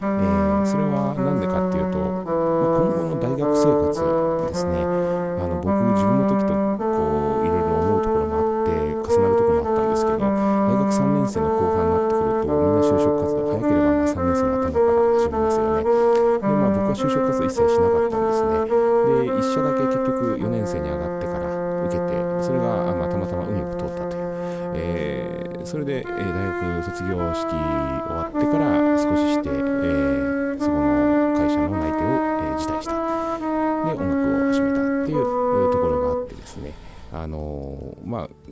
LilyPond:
\new Staff \with { instrumentName = "bassoon" } { \time 4/4 \tempo 4 = 53 g4 fis4 e4 d8 e8 | f4 g4 a2 | ais8 a8 g4 a4 d4 | d'8 c'8 ais8 a8 ais8 g8 c'8 ais8 |
a8 ais8 c'4 f2~ | f2. f'4 | e'4 d'4 cis'4 d'4 | dis'4 e'8 dis'8 cis'4 b4 | }